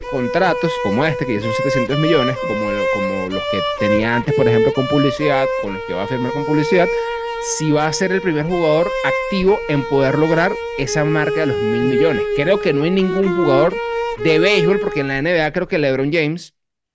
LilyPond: \new Staff \with { instrumentName = "violin" } { \time 4/4 \tempo 4 = 127 b'2. c''4 | d''4 c''2 d''4 | c''8 ais'8 a'4 d''4 c''4 | ais'1~ |
ais'2 c''2 | ais'2. gis'4~ | gis'2.~ gis'8 fis'8 | f'4 ais'4 gis'2 | }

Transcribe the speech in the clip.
contratos como este, que ya son 700 millones, como, lo- como los que tenía antes, por ejemplo, con publicidad, con los que va a firmar con publicidad, si va a ser el primer jugador activo en poder lograr esa marca de los mil millones. Creo que no hay ningún jugador de béisbol, porque en la NBA creo que LeBron James